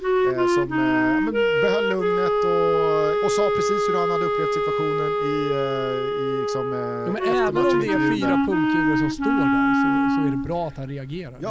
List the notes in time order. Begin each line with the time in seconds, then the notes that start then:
0.00 F#4
0.34 F4
0.67 D#4
1.31 A#4
1.98 G#4
7.17 F#4
7.52 F4
7.84 D#4
8.17 C#4
8.48 D#4
9.17 C#4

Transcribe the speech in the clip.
eh, som eh, ja, men behöll lugnet och, och sa precis hur han hade upplevt situationen i, eh, i liksom, eh, ja, men Även om det är fyra punkkulor som står där så, så är det bra att han reagerar. Ja.